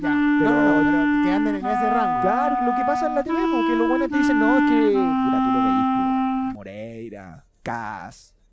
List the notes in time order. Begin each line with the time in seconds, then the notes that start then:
0.00 D4
1.60 B3
3.25 E4
4.09 D4
4.91 C4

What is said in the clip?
Ya, Pero- no, no, no, pero que anden en ese rango. Claro, lo que pasa en la TV, porque los guanes te dicen, no, es que, puta, tú lo veís, pues. Moreira, Cas,